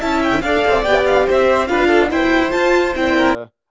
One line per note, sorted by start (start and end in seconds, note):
0.00 0.43 C#4
0.00 0.42 E4
0.00 0.42 E5
0.00 0.22 A5
0.23 0.41 G5
0.41 0.64 D4
0.41 0.85 A4
0.41 1.26 D5
0.41 0.82 F5
0.67 0.85 C4
0.82 1.27 B3
0.82 1.67 G4
0.82 1.03 G5
1.06 1.26 F5
1.26 1.69 C4
1.26 1.68 C5
1.26 1.66 E5
1.66 2.11 D4
1.66 2.09 F4
1.66 1.87 B4
1.66 2.08 F5
1.87 2.08 A4
2.09 2.50 E4
2.09 2.53 E4
2.09 3.15 C5
2.09 2.51 G5
2.50 2.92 F4
2.50 2.95 F4
2.50 2.93 A5
2.95 3.35 C4
2.95 3.35 E4
2.95 3.35 G5
3.16 3.35 A#4